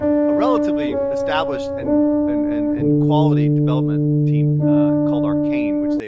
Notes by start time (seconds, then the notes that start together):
0.00 D4
0.90 C#4
1.84 D4
2.78 D3
4.59 D4